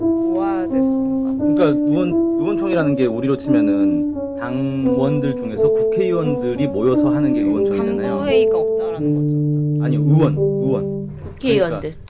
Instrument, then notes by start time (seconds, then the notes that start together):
tuba
0.00 E4
0.69 C4
1.39 D4
2.09 E4
2.77 C#4
3.45 D4
4.12 C#4
4.83 B3
5.55 A3
6.23 B3
6.55 C#4
6.92 D4
7.55 G3
8.28 A3
8.96 D3
10.35 G3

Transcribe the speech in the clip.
모아야 돼서 그런가? 그러니까 의원 의원총회라는 게 우리로 치면은 당원들 중에서 국회의원들이 모여서 하는 게 의원총회잖아요. 당부 회의가 없다라는 거죠. 딱. 아니요, 의원, 의원. 국회의원들. 그러니까